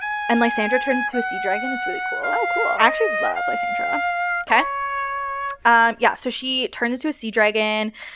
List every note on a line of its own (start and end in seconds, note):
0.00 1.11 G#5
1.13 2.23 F#5
2.23 2.78 F5
2.78 3.33 D#5
3.35 4.46 F5
4.47 5.59 C#5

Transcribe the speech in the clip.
and Lysandra turns into a sea dragon. It's really cool. Oh, cool. I actually love Lysandra. Okay. Um, yeah, so she turns into a sea dragon.